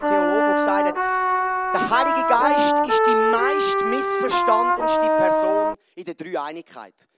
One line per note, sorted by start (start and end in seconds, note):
0.01 0.95 D4
0.95 1.91 F#4
1.91 2.39 E4
2.40 2.88 D4
2.88 3.36 A4
3.37 4.30 G4
4.30 4.78 F4
4.80 5.74 D#4